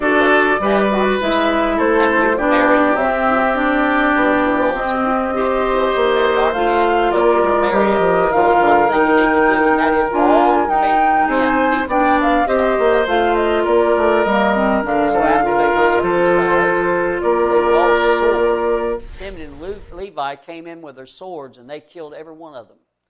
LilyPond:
<<
  \new Staff \with { instrumentName = "flute" } { \time 4/4 \tempo 4 = 101 d''2 e''4 c''4 | d''4 e''4 d''2 | dis''2. f''4 | d''4 dis''4 f''4 g''4~ |
g''4 gis''4 g''4 gis''4 | g''8 f''8 dis''4 f''8 dis''8 d''4 | dis''4 f''2 c''4~ | c''4 d''2. | }
  \new Staff \with { instrumentName = "oboe" } { \time 4/4 a'4 b'2 a'4 | g'1~ | g'4 c''2. | ais'1~ |
ais'2. c''4 | d''4 c''2 ais'4~ | ais'4. a'8 ais'4 a'4~ | a'4 ais'2. | }
  \new Staff \with { instrumentName = "clarinet" } { \time 4/4 fis'4 g'8 fis'8 e'2 | d'4 c'4 d'2 | c'4 g'2 f'4~ | f'4 g'4 f'4 dis'4~ |
dis'4 f'4 dis'2 | d'4 g'4 f'2 | ais8 c'8 d'8 dis'8 f'2~ | f'1 | }
  \new Staff \with { instrumentName = "bassoon" } { \time 4/4 d'4 g4 gis4 a4 | b4 c'2 b4 | c'2 ais4 a4 | ais8 gis8 g8 f8 dis8 d8 dis4~ |
dis4 d'4 dis'4 c'4 | b4 c'8 ais8 a4 ais8 a8 | g4 d4. dis8 f4~ | f4 ais2. | }
>>